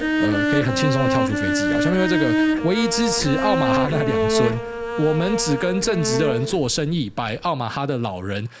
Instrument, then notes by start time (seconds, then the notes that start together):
cello
0.00 D#4
0.31 D4
0.65 C4
1.30 D4
1.95 D#4
2.57 A#3
3.24 C4
3.90 A3
4.52 A#3
5.84 A3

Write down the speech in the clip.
呃可以很轻松的跳出飞机啊。下面为这个唯一支持奥马哈那两尊，我们只跟正直的人做生意，摆奥马哈的老人。